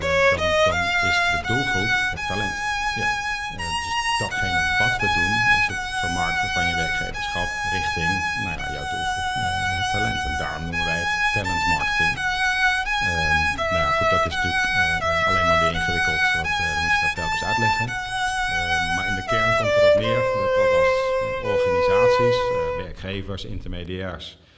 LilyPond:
\new Staff \with { instrumentName = "violin" } { \time 4/4 \tempo 4 = 84 cis''8 dis''8 f''4 fis''4 gis''4~ | gis''4 ais''4 fis''4 gis''4 | fis''2 gis''2 | fis''2. gis''4 |
a''8 gis''8 fis''4 gis''4 e''4 | fis''4 e''4 fis''4 gis''4 | a''4 fis''2 e''8 d''8 | c''2 b'2 | }